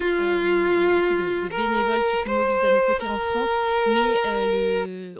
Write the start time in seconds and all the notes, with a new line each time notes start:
0.00 F4
1.50 A#4
2.26 C5
2.99 A#4